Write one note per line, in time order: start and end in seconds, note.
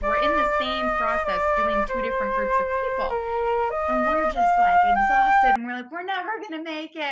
0.02 0.63 D5
0.63 1.24 D#5
1.24 1.86 D5
1.88 3.09 C5
3.09 3.70 A#4
3.70 4.32 D#5
4.35 4.95 F5
4.95 5.56 G5